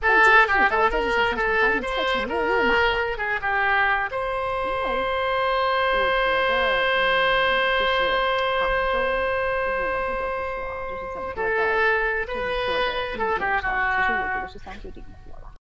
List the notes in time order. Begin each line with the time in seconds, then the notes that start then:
0.02 A4
0.47 G4
0.70 A4
0.90 A#4
1.36 A4
1.82 C5
2.29 A#4
3.17 G#4
3.41 G4
4.11 C5
11.36 A4
12.27 B4
13.18 A4
13.39 G4
13.62 F#4